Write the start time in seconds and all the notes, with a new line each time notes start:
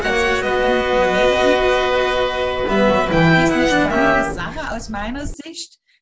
0.00 A#3 F#4 C#5 F#5
0.40 B3 B4 D#5
2.66 G3 B3 E5
2.89 F#3
3.08 E3 E4 G5
3.49 B3 F#5
3.69 D4
3.88 A#3 C#4 G4 E5